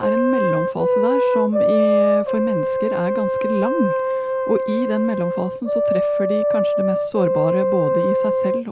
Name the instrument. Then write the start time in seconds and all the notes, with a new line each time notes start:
horn
0.00 C5
0.76 B4
1.52 D5
2.26 C5
5.64 D5
7.14 C5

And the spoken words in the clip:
er en mellomfase der som i, for mennesker er ganske lang. Og i den mellomfasen så treffer de kanskje det mest sårbare både i seg selv